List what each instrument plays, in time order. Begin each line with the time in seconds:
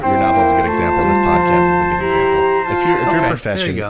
0.00 double bass C4, horn E4, trumpet C5, flute G5
0.33 double bass A#3
0.64 double bass A3, horn F4, flute A5
1.01 double bass G3
1.33 double bass F3
1.98 double bass E4, horn G4, flute A#5
2.64 double bass F4, horn F4, flute A5
3.00 horn E4